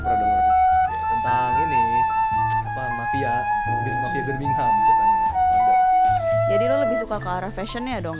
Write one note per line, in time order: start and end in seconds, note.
0.00 0.86 F#5
0.86 2.63 A5
2.64 4.40 G#5
4.42 5.31 A5
5.31 6.18 F#5
6.18 7.06 E5